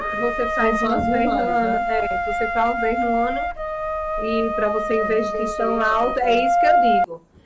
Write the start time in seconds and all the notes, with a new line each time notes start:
0.00 D#5
0.89 F5
3.55 D#5
6.21 F5